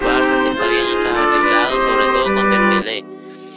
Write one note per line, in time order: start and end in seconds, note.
0.00 0.56 C4
0.00 0.57 D#4
0.00 0.55 G4
0.00 1.12 C5
0.56 0.84 F4
0.56 1.69 F4
0.56 1.14 G#4
0.85 1.13 D#4
1.14 1.68 D4
1.14 1.41 A4
1.14 1.67 D5
1.41 1.70 B4
1.67 2.25 C4
1.67 2.54 G4
1.67 2.24 C5
1.67 2.24 D#5
2.24 2.81 G3
2.24 2.81 B4
2.24 2.82 D5
2.55 2.82 F4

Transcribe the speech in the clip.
Barça que está bien encarrilado, sobre todo con Dembélé.